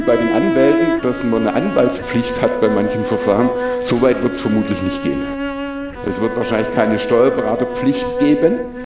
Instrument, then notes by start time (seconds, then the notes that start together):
cello
0.00 E4
0.98 C#4
2.01 B3
3.96 C#4
5.94 B3